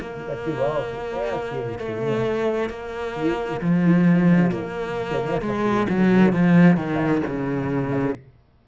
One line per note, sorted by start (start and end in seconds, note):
0.00 1.78 A#3
1.78 2.69 A3
2.69 3.60 A#3
3.61 4.51 F3
4.51 5.41 A#3
5.41 5.86 G#3
5.89 6.33 F#3
6.33 6.76 F3
6.76 7.22 D#3
7.26 8.15 C#3